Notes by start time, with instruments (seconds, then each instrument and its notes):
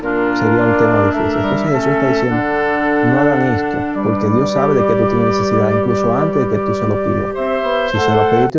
0.00 bassoon A#2, clarinet D4, oboe F4, flute A#4
0.58 bassoon A#3, flute D5
1.11 bassoon A3, oboe A#4, flute E5
1.41 bassoon G3
1.69 bassoon A3, clarinet C#4, oboe A4
2.27 bassoon D3, clarinet D4, flute F#5
3.94 bassoon G3, oboe B4, flute D5
4.51 clarinet G4
7.33 bassoon C4, oboe C5, flute E5
7.62 bassoon B3
7.92 bassoon A3, clarinet A4, flute F#5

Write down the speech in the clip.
Sería un tema difícil. Entonces Jesús está diciendo, no hagan esto, porque Dios sabe de que tú tienes necesidad, incluso antes de que tú se lo pidas. Si se lo pediste